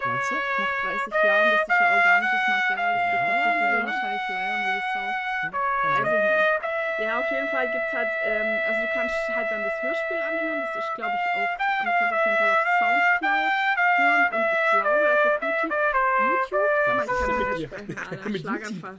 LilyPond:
\new Staff \with { instrumentName = "trumpet" } { \time 4/4 \tempo 4 = 109 cis''2 dis''4 f''4 | fis''4 f''2 fis''4~ | fis''2 cis''4 dis''4 | e''1~ |
e''1 | f''4 g''8 f''8 e''4 f''4 | g''4 f''4 e''4 d''4 | e''8 d''8 c''4 d''4 b'4 | }